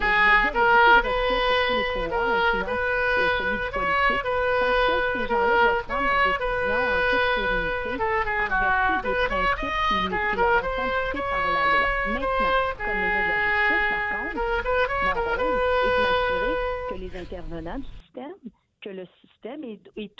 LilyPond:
\new Staff \with { instrumentName = "oboe" } { \time 4/4 \tempo 4 = 113 gis'4 ais'4 b'2 | ais'4 b'2 cis''4 | b'2 ais'4 cis''4 | b'2. a'8 gis'8 |
fis'4 b'8 cis''8 dis''4 gis'8 ais'8 | c''4 cis''2 c''4 | gis'2. ais'8 b'8 | cis''8 ais'8 b'2. | }